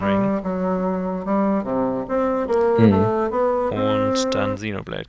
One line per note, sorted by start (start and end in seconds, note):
0.00 0.41 G3
0.43 1.25 F#3
1.25 1.63 G3
1.63 2.04 C3
2.08 2.47 C4
2.47 2.89 A#3
2.89 3.30 A3
3.30 3.71 B3
3.75 4.56 C4